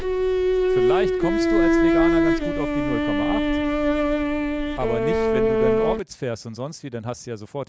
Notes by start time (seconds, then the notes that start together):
0.00 F#4
1.21 E4
2.39 D4
4.81 A3